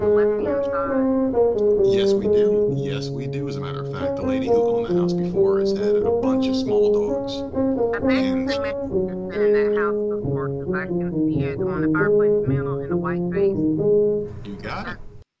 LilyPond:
\new Staff \with { instrumentName = "tuba" } { \time 4/4 \tempo 4 = 135 gis4 cis'4 c'4 ais8 gis8 | g4 gis4 cis2~ | cis4 cis'8 c'8 ais4 f4 | g4 gis8 ais8 c'4 gis4 |
cis'4 c'8 ais8 c'4 cis'4 | fis4 gis2 cis4 | fis8 f8 dis8 cis8 fis8 dis8 gis4 | cis4 f4 g8 dis8 gis4 | }